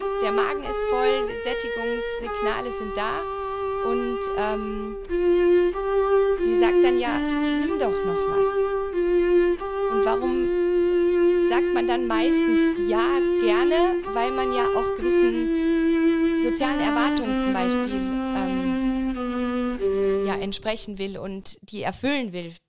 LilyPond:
\new Staff \with { instrumentName = "viola" } { \time 4/4 \tempo 4 = 94 g'4 gis'4 ais'4. gis'8 | g'1 | f'4 g'4 f'4 d'4 | g'2 f'4 g'4 |
f'2. e'4 | f'2 g'4. f'8 | e'2 d'4 c'8 b8 | c'2 b4 g4 | }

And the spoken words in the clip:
Der Magen ist voll, Sättigungssignale sind da und ähm, sie sagt dann ja, nimm doch noch was. Und warum äh, sagt man dann meistens ja gerne, weil man ja auch gewissen sozialen Erwartungen zum Beispiel ähm, ja entsprechen will und die erfüllen will